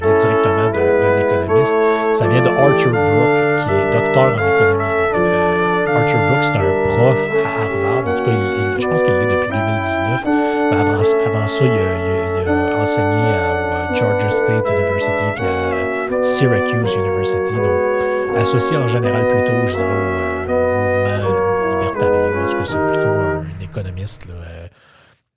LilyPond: <<
  \new Staff \with { instrumentName = "trumpet" } { \time 4/4 \tempo 4 = 82 a'4 b'4 cis''4 d''4 | f''4 e''4 f''8 e''8 d''4 | f''4 e''2 fis''4 | d''4 g''4 fis''4 e''4~ |
e''4 fis''2. | e''4 fis''8 e''8 d''4 cis''4~ | cis''2 dis''4 e''4 | dis''4 cis''4 b'4 ais'4 | }
  \new Staff \with { instrumentName = "horn" } { \time 4/4 e'2. f'8 g'8 | a'4 ais'4 a'2~ | a'4 ais'4 a'8 g'8 fis'4~ | fis'4 e'4 a'2~ |
a'2. b'4~ | b'4 fis'2.~ | fis'1~ | fis'4. e'8 dis'8 f'8 g'4 | }
  \new Staff \with { instrumentName = "trombone" } { \time 4/4 cis'4 b4 a2 | d'2 cis'4 d'4~ | d'2 cis'2 | b4 e'4 d'4 cis'4~ |
cis'4 d'2. | e'8 d'8 cis'4 b4 ais4 | b4 cis'4 b4 cis'4 | b4 ais4 b8 cis'8 dis'4 | }
  \new Staff \with { instrumentName = "tuba" } { \time 4/4 a4 gis4 a4 f8 e8 | d4 g4 a4 f4 | d4 g4 a4 ais4 | b4 cis'4 d'4 a4~ |
a4 d'4 cis'4 b8 a8 | gis4 ais4 b4 fis4 | gis4 ais4 b4 ais4 | b4 fis4 gis4 dis4 | }
>>